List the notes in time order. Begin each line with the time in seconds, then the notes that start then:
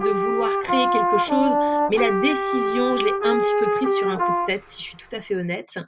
0.00 G4
0.67 F4
1.27 D4
1.97 G4
3.20 G#4
3.83 G4
4.18 F4